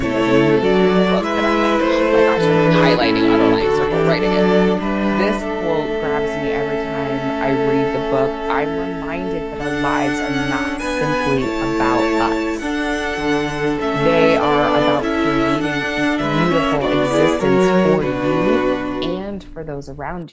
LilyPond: <<
  \new Staff \with { instrumentName = "violin" } { \time 4/4 \tempo 4 = 100 cis''4 d''4 e''4 c''4 | b'4 a'2 d''4 | e''1~ | e''1 |
fis''2 gis''4 a''4~ | a''4 fis''2 e''4 | d''4 e''4 fis''4 e''4 | d''4 cis''4 b'2 | }
  \new Staff \with { instrumentName = "violin" } { \time 4/4 a'2 b'4. a'8~ | a'8 gis'8 e'4 fis'8 g'8 a'4 | b'4 a'2.~ | a'1~ |
a'2 b'4 cis''4~ | cis''4 a'2.~ | a'2. b'8 cis''8 | fis'8 gis'8 ais'4 fis'2 | }
  \new Staff \with { instrumentName = "viola" } { \time 4/4 e'4 fis'4 e'2 | d'4 cis'4 d'2~ | d'2 cis'2~ | cis'1 |
d'2. e'4~ | e'4 d'2 cis'4 | d'4 e'4 d'4. cis'8 | d'8 e'8 fis'4 d'2 | }
  \new Staff \with { instrumentName = "cello" } { \time 4/4 a4 fis4 gis4 a4 | e4 a,4 d8 e8 fis4 | g4 a2.~ | a1 |
d'4 cis'4 b4 a4~ | a4 d'4 d4 a4 | b4 cis'4 d'4 gis8 ais8 | b4 fis4 b,2 | }
>>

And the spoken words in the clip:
mean, there's a million in the book that I'm like, oh my gosh, I'm like highlighting, underlining, circle, writing it. This quote grabs me every time I read the book. I'm reminded that our lives are not simply about us they are about creating beautiful existence for you and for those around